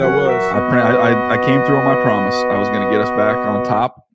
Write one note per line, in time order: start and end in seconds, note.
0.00 0.53 F#3
0.00 0.24 C#4
0.00 0.54 A#4
0.00 0.28 F#5
0.24 3.82 F#4
0.24 0.54 E5
0.53 3.83 B3
0.53 3.85 B4
0.53 3.84 D#5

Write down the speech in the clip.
I was. I pray I I came through on my promise. I was going to get us back on top,